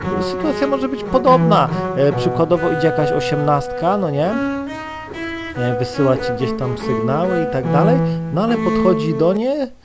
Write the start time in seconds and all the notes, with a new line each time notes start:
0.03 F#3
0.43 G#3
1.07 F#3
1.27 E3
1.71 F#3
2.13 B2
2.55 B3
4.29 C#4
4.67 D#4
5.14 E4
5.55 B3
5.93 C#4
6.18 B3
6.39 A3
6.59 G#3
6.81 A3
7.24 B3
7.64 E3
8.52 A3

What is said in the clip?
Sytuacja może być podobna. E, przykładowo idzie jakaś osiemnastka, no nie? E, wysyła ci gdzieś tam sygnały i tak dalej, no ale podchodzi do niej,